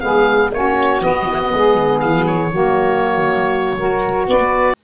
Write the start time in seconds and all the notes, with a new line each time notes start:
0.00 G#3 B3 G#4 F5
0.52 A#3 C#4 F#4 C#5
1.01 B3 D#5
1.53 G#3 G#4
1.99 E3 F5
2.26 C#5
2.51 F#3 A#3 F#4
3.77 F#4 A#4
4.26 B3 B4 D5